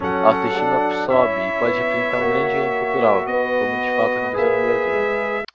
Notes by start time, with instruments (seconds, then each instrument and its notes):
0.00 tuba F#3, trombone C#4, horn A4, trumpet F#5
0.55 trombone D4
1.08 tuba C#4, trombone E4, horn C#5, trumpet E5
1.63 tuba B3
2.19 tuba A#3, trombone F#4
3.26 tuba B3, horn B4, trumpet D#5
4.33 tuba A#3, trombone G#4, trumpet E5
4.92 tuba G#3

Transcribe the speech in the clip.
a autoestima sobe e pode representar um grande ganho cultural, como de fato aconteceu no Brasil.